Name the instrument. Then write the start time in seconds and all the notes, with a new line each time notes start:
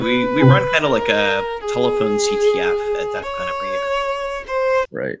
violin
0.00 B4
0.80 A#4
1.60 G#4
3.22 C#5
4.47 C5